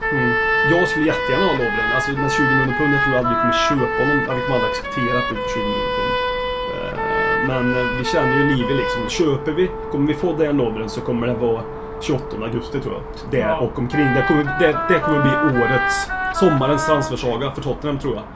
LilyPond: \new Staff \with { instrumentName = "oboe" } { \time 4/4 \tempo 4 = 112 a'2 b'4 gis'4 | a'4 gis'4 e'4 a'4 | b'4 cis''4 b'2~ | b'4 a'4 b'4 a'4 |
b'4 a'2.~ | a'1~ | a'2 g'4 fis'8 e'8 | d'4 g'4 fis'8 e'8 dis'4 | }